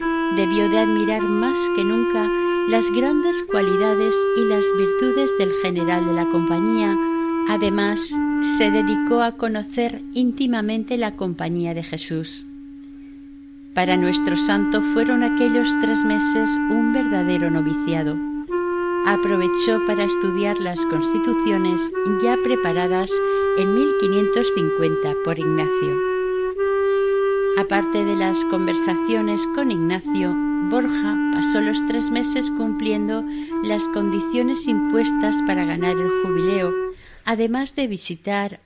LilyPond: \new Staff \with { instrumentName = "clarinet" } { \time 4/4 \tempo 4 = 52 e'4 f'2 g'4~ | g'4 e'2 d'4 | cis'1 | d'1 |
f'2 e'4 fis'4 | g'2 fis'4 g'4 | e'2 d'2~ | d'4 e'4 d'4 fis'4 | }